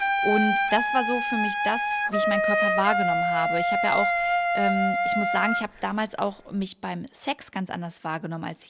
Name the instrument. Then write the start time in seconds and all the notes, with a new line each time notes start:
trumpet
0.00 G5
0.69 G#5
2.12 D#5
2.84 F5